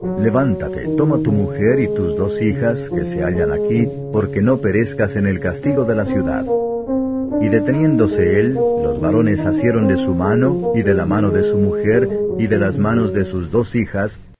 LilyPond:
\new Staff \with { instrumentName = "tuba" } { \time 4/4 \tempo 4 = 144 fis2 dis4 cis4 | gis2 cis4 f4 | gis4 cis2.~ | cis4. cis'4 c'4 ais8~ |
ais8 c'4 d'4 dis'4 gis8~ | gis8 ais4 dis4 dis'8 cis'8 c'8~ | c'8 gis8 f8 ais8 g8 dis8 gis4~ | gis8 g8 gis8 fis8 f8 cis8 fis4 | }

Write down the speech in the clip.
Levántate, toma tu mujer y tus dos hijas que se hallan aquí, porque no perezcas en el castigo de la ciudad. Y deteniéndose él, los varones asieron de su mano, y de la mano de su mujer, y de las manos de sus dos hijas,